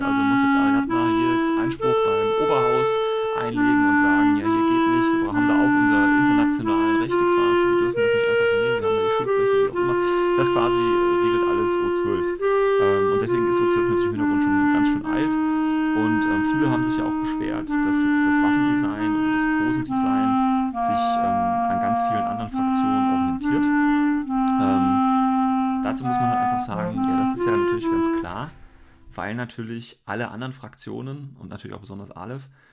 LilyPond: \new Staff \with { instrumentName = "clarinet" } { \time 4/4 \tempo 4 = 68 cis'4 e'4 a'2 | d'4 e'4 d'4. e'8 | f'4 ais'4 a'8 g'8 f'4~ | f'2 g'4 f'4 |
d'4 dis'2. | d'4. dis'4 c'4 ais8~ | ais4. c'4 d'4 c'8~ | c'4. b8. f16 c'8 f'8 e'8 | }